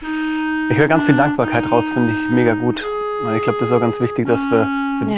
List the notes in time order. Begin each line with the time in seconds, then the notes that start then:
0.02 D#4
0.90 D4
1.39 D#4
2.80 G#4
4.22 C#4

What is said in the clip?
Ich höre ganz viel Dankbarkeit raus, finde ich mega gut. Ich glaube, das ist auch ganz wichtig, dass wir für ja.